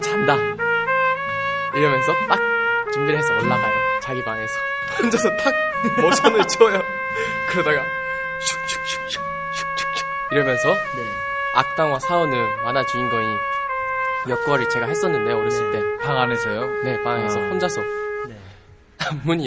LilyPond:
\new Staff \with { instrumentName = "trumpet" } { \time 4/4 \tempo 4 = 105 gis'4 ais'8 c''8 cis''4 c''4 | ais'4 gis'8 ais'8 c''4 cis''4~ | cis''4 dis''4 cis''4 c''4~ | c''1 |
cis''2 dis''4 cis''4~ | cis''4 c''4 cis''2 | c''4 ais'4 gis'2 | ais'4 gis'2. | }